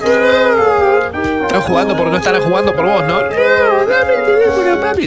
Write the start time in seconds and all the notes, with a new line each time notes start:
0.00 C4 G#4 C5 D#5
0.56 A#3 C#5 F5
0.84 C5
1.12 D#4 G4 A#4 G5
1.40 C#4 F4
1.66 C4 D#4 G#4 G#5
1.94 A#4
2.19 G#3 G#4 C5
2.76 C#4 C#5 F5
3.29 G#3 C5 D#5
3.86 C#4 C#5 F5
4.15 B3
4.40 A#3 C#4 F#5
4.70 G#3